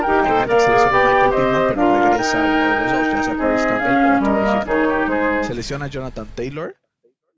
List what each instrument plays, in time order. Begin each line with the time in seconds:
0.00 clarinet G4, oboe A#4, flute G5
0.06 bassoon D#4
0.24 clarinet A4, oboe C5
0.45 bassoon A#3, clarinet A#4, oboe D5, flute F5
0.67 clarinet G#4
0.89 bassoon B3, clarinet G4, flute G5
1.30 bassoon C4, oboe C5, flute D#5
1.74 bassoon D4, clarinet F4, oboe A#4, flute F5
2.16 bassoon D#4, clarinet D#4, flute G5
3.37 bassoon C4, oboe G#4, flute D#5
3.79 bassoon C#4, clarinet C#4, flute F5
4.19 bassoon G3, oboe A#4, flute D#5
4.42 clarinet A#3
4.65 bassoon D#3, clarinet D#4, oboe G#4, flute C#5
4.89 oboe G4
5.06 bassoon G#3, oboe G#4, flute C5